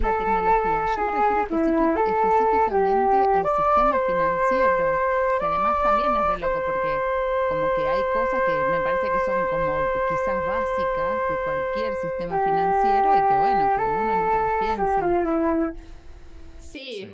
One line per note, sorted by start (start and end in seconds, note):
0.02 0.96 A4
0.96 1.45 G#4
1.50 1.95 E4
1.95 2.69 A4
2.69 3.43 G4
3.43 3.92 D5
3.92 5.39 C5
5.39 6.37 D5
6.41 12.30 C5
12.30 13.77 G4
13.77 14.76 A4
14.77 15.01 G4
15.01 15.24 F4
15.24 15.73 E4